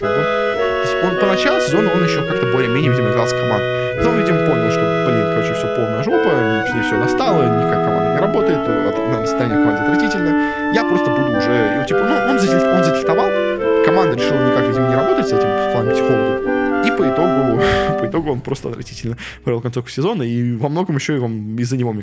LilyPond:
<<
  \new Staff \with { instrumentName = "clarinet" } { \time 4/4 \tempo 4 = 106 e''2 dis''4 cis''4~ | cis''4 dis''2 e''4~ | e''2~ e''8. fis''4~ fis''16~ | fis''8. e''2.~ e''16~ |
e''8. fis''4~ fis''16 a''2 | g''4 f''4 e''4 d''4 | c''4 d''4 e''4 d''4 | c''4 g''8 f''8 e''4 d''4 | }
  \new Staff \with { instrumentName = "clarinet" } { \time 4/4 b'4 cis''4. b'4. | ais'4 b'2.~ | b'2~ b'8. c''8 cis''8 b'16~ | b'16 fis'8 gis'2 a'4~ a'16~ |
a'2. d''4~ | d''4 b'4 c''4 b'4 | a'4 g'2.~ | g'1 | }
  \new Staff \with { instrumentName = "clarinet" } { \time 4/4 gis'4 fis'2 gis'4 | fis'2. gis'4~ | gis'2~ gis'8. e'4 dis'16~ | dis'8. b2 cis'8 d'8 e'16~ |
e'16 cis'8 d'2~ d'16 f'4 | d'4 g'2~ g'8 f'8 | e'4 d'4 c'4 b4 | c'4 d'4 c'4 b4 | }
  \new Staff \with { instrumentName = "tuba" } { \time 4/4 gis4 ais4 b4 e4 | fis4 b,2 e4~ | e4.~ e16 gis4 a4 b16~ | b8. e2 a8 b8 cis'16~ |
cis'16 a8 d'2.~ d'16 | b4 g4 c'4 g4 | a4 b4 c'4 g4 | a4 b4 c'4 g4 | }
>>